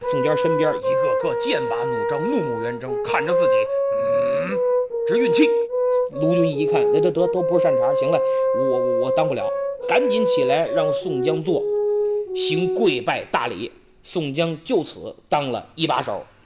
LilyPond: \new Staff \with { instrumentName = "horn" } { \time 4/4 \tempo 4 = 147 b'2 c''4 ais'4~ | ais'2. gis'8 ais'8 | c''4 cis''2 b'4 | ais'2 b'4 cis''4 |
gis'4. ais'8 c''2~ | c''2. cis''4 | b'2 cis''4 fis'4 | gis'2 fis'2 | }